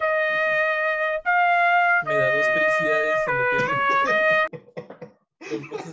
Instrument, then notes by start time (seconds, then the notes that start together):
trumpet
0.00 D#5
1.25 F5
2.05 D#5
3.27 B4
3.67 C#5
4.06 D#5